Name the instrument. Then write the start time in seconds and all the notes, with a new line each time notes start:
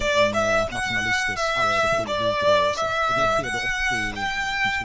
violin
0.00 D5
0.33 E5
0.71 F#5
1.35 E5
2.07 D5
2.76 E5
3.43 F#5
4.15 G5